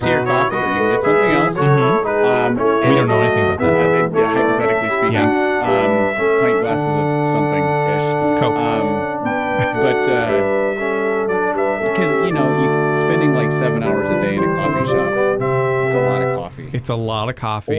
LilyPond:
<<
  \new Staff \with { instrumentName = "trumpet" } { \time 4/4 \tempo 4 = 117 b'8 cis''8 dis''4 e''4 cis''4 | b'4 cis''4 dis''4 e''4 | cis''8 d''8 e''4 fis''4 e''4~ | e''4 fis''2.~ |
fis''2 g''4 fis''4 | e''2 d''8 e''4. | d''2. b'4 | c''4 d''4 e''2 | }
  \new Staff \with { instrumentName = "horn" } { \time 4/4 fis'4 b'2 a'4 | gis'8 fis'8 e'4 fis'4 gis'4 | e'4 a'8 g'8 fis'4 b'4 | a'1~ |
a'2 b'4 fis'4 | b'4 a'4. b'8 a'8 g'8 | fis'2. d'4 | g'8 e'8 f'8 g'2~ g'8 | }
  \new Staff \with { instrumentName = "trombone" } { \time 4/4 dis'8 e'8 fis'4 gis'4 fis'8 e'8 | dis'4 cis'8 b8 a4 b4 | a4. e'8 d'2 | cis'4 d'2.~ |
d'1~ | d'4 cis'4 d'4 cis'4 | a2. g4~ | g8 c'4 b8 c'4 b4 | }
  \new Staff \with { instrumentName = "tuba" } { \time 4/4 b,4 b8 a8 gis8 e8 fis4 | gis4 a8 gis8 fis4 e4 | a8 b8 cis'4 d'4 g4 | a4 d2. |
d'4 cis'4 b4 a4 | g2 fis8 g8 a4 | d2. g8 f8 | e8 d16 c16 g4 c2 | }
>>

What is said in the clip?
tea or coffee or you can get something else. Um, and Mm-hmm. we don't know anything about that uh, though. uh, yeah, hypothetically speaking, um, pint glasses of something ish. Coke. Um, but because you know you spending like seven hours a day in a coffee shop, that's a lot of coffee. it's a lot of coffee.